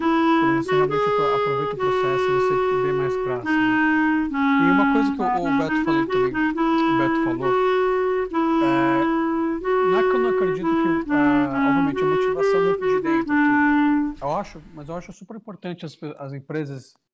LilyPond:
\new Staff \with { instrumentName = "clarinet" } { \time 4/4 \tempo 4 = 136 e'4. fis'8 gis'2 | fis'2.~ fis'8. dis'16~ | dis'4.~ dis'16 cis'2 b16~ | b16 cis'8 dis'8 e'8 fis'8 dis'8 e'4~ e'16~ |
e'8. fis'2 e'4~ e'16~ | e'4.~ e'16 fis'2~ fis'16 | e'4 d'4 cis'4 fis'4 | g'4 fis'8 e'8 d'2 | }